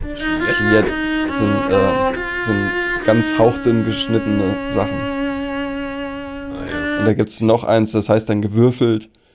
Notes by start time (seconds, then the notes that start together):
0.02 D4
0.20 D#4
0.40 F4
0.88 D#4
1.28 C#4
1.71 C4
2.15 F4
3.02 D#4
3.43 C#4
6.70 D4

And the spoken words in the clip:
Juliette? Juliette sind, äh, sind ganz hauchdünn geschnittene Sachen. Ah ja. Und da gibt es noch eins, das heißt dann gewürfelt.